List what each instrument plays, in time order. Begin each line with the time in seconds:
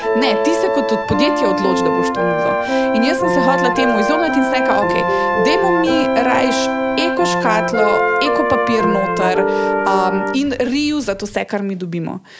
0.00 tuba A3, trombone E4, horn C#5, trumpet A5
1.06 tuba D4, trombone F4, horn D5
1.61 tuba C4, horn A4
2.14 tuba A#3, horn D5, trumpet G5
2.66 tuba C4, trombone E4, horn C5
3.18 tuba F3, trombone F4, trumpet A5
3.75 tuba A#3, horn D5, trumpet G5
4.26 tuba C4, trombone E4, horn C5
4.80 tuba F3, trombone F4, trumpet A5
5.06 tuba G3
5.34 tuba A3
5.59 tuba F3
5.85 tuba C4, trombone E4, trumpet G5
7.16 tuba F3, trombone F4, trumpet A5
7.44 trombone E4, trumpet G5
7.72 tuba A3, trombone F4, trumpet F5
8.23 tuba A#3, trumpet D5
8.53 horn A#4
8.78 tuba F3, trumpet C5
9.04 horn A4
9.20 trombone D#4
9.32 tuba G3, trombone D4, trumpet A#4
9.87 horn G4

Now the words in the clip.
Ne, ti se kot podjetje odloči, da boš to nudilo. In jaz sem se hotela temu izogniti in sem rekla, ok, dajmo mi rajš eko škatlo, eko papir noter um, in riju za to vse, kar mi dobimo.